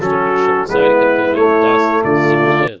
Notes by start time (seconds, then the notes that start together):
0.00 F#3 C#4 F#4 A4
0.68 G#3 B3 E4 B4
1.35 A3 C#5
2.03 D3 F4 D5